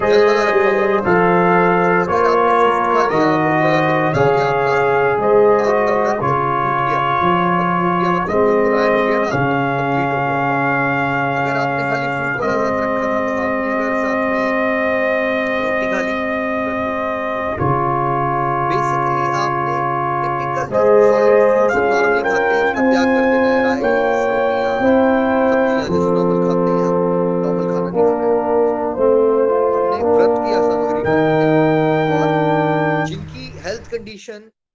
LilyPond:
<<
  \new Staff \with { instrumentName = "trumpet" } { \time 4/4 \tempo 4 = 58 dis''4 f''4 cis''4 dis''4 | f''4 dis''4 cis''2 | dis''4 f''2. | dis''1~ |
dis''4 cis''2. | dis''4 f''8 g''8 gis''4 g''4~ | g''4 f''2.~ | f''2 g''2 | }
  \new Staff \with { instrumentName = "horn" } { \time 4/4 c''2~ c''8 ais'4 c''8 | cis''4 c''4 gis'2~ | gis'1~ | gis'1~ |
gis'1 | c''4 gis'8 ais'8 c''4 cis''4 | c''4 a'2 ais'4 | c''4 ais'2. | }
  \new Staff \with { instrumentName = "trombone" } { \time 4/4 gis'4 a'4 f'4 fis'4 | gis'4. fis'8 f'2 | c'4 cis'2. | c'1~ |
c'4 f'2. | gis'4 f'2. | e'4 c'2 d'4 | c'8 f'8 d'4 dis'4 d'4 | }
  \new Staff \with { instrumentName = "tuba" } { \time 4/4 gis8 g8 f4 ais4 dis4 | cis4 gis4 cis4 f4 | gis4 cis2. | gis1~ |
gis4 cis2. | gis4 cis'4 c'4 ais4 | c'4 f2 ais4 | a4 ais4 dis2 | }
>>